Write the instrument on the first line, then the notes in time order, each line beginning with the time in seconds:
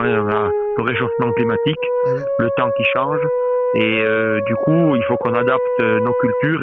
horn
0.00 G#4
0.90 A#4
1.76 B4
2.18 C#5
3.04 B4
3.91 C#5
5.20 B4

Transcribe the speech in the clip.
hein, le réchauffement climatique, ah le temps qui change, et euh, du coup, il faut qu'on adapte nos cultures